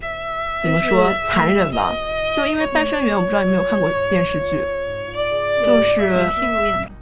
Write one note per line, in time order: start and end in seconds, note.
0.02 1.72 E5
1.72 2.58 D#5
2.58 5.14 C#5
5.14 5.99 D5
5.99 6.85 E5